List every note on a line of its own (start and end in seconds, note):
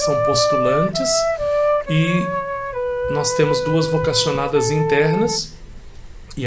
0.00 0.90 D5
0.93 1.38 E5
1.38 1.82 D5
1.85 2.72 C#5
2.72 4.51 B4
4.53 5.42 A4